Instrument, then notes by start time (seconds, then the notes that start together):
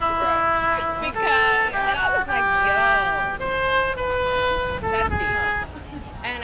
oboe
0.00 E4
1.14 A4
1.72 G4
1.96 F#4
2.27 G4
3.39 C5
3.96 B4
4.81 A4
5.09 G#4